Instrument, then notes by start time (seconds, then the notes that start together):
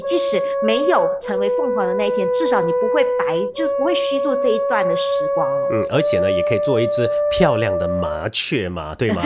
horn
0.00 C#5
1.22 B4
3.55 C#5
5.90 D5